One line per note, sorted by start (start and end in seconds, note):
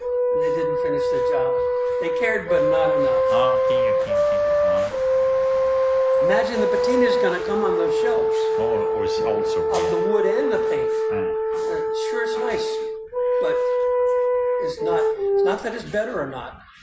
0.00 2.46 B4
2.46 4.08 C5
4.08 4.90 D5
4.91 6.53 C5
6.53 7.35 B4
7.36 13.12 A4
13.12 14.76 B4
14.77 15.16 A4
15.16 15.58 G4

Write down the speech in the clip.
They didn't finish the job. They cared, but not enough. Ah, okay, okay, okay. Ah. Imagine the patina's going to come on those shelves or, or also. of the wood and the paint. Ah. Uh, sure, it's nice, but it's not. It's not that it's better or not.